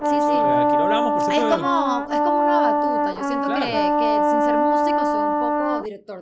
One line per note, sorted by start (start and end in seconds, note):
0.00 1.59 D4
1.59 2.09 C#4
2.09 3.15 D4
3.19 3.71 C#4
3.71 5.83 D4